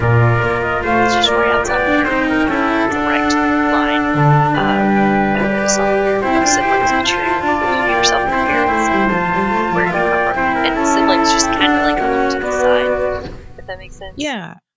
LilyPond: <<
  \new Staff \with { instrumentName = "flute" } { \time 4/4 \tempo 4 = 145 d''4. dis''8 f''4 d''4 | g''2. fis''4~ | fis''2 a''4 g''4~ | g''4 d''2 g''4~ |
g''4 a''2 g''4~ | g''2 a''2 | g''2 a''4. g''8 | fis''2 d''2 | }
  \new Staff \with { instrumentName = "trumpet" } { \time 4/4 ais'2 c''4 ais'4 | d''4 c''8 ais'8 a'2~ | a'2. b'4~ | b'2. c''4~ |
c''2 d''2 | c''2.~ c''8 d''16 e''16 | d''4 c''8 ais'8 a'2~ | a'4 fis'2. | }
  \new Staff \with { instrumentName = "cello" } { \time 4/4 f'1~ | f'8 d'8 dis'4 e'4 d'4~ | d'1~ | d'4 g'2 e'8 f'8 |
g'8 e'8 f'2. | e'8 d'8 e'4 f'2~ | f'4 e'2. | d'4 cis'4 b2 | }
  \new Staff \with { instrumentName = "double bass" } { \time 4/4 ais,4 ais4 a4 ais4 | b4 c'4 cis'4 d'4~ | d'2 d4 g4~ | g2. c'8 d'8 |
e'8 c'8 f'8 e'8 d'8 c'8 ais4 | c'8 ais8 a8 g8 f8 g8 a8 f8 | ais4 c'4 cis'2 | d'4 ais4 b2 | }
>>